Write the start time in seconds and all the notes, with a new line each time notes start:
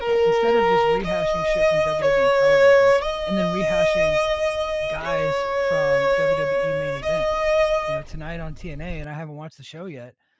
0.00 A#4
1.04 D#5
2.01 C#5
3.01 D#5
5.05 C#5
7.02 D#5